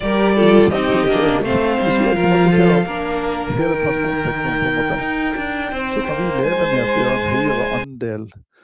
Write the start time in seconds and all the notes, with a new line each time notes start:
0.00 G3 G4 A#4 D5
0.35 F4 A4
0.70 C4 D#4 G4 D#5
1.07 A#3 D4
1.41 A3 C4 C5 F5
1.80 G3
2.14 F3 F4 A#4
2.50 A4
2.85 A#3 D4 A#4
3.57 D#3 D#4 G5
4.98 D#4
5.36 D4
5.70 C4 C5
6.07 A#3
6.43 G#3 G#5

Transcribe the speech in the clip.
i samfunnet for øvrig. Hvis vi automatiserer hele transportsektoren, på en måte, så kan vi leve med at vi har en høyere andel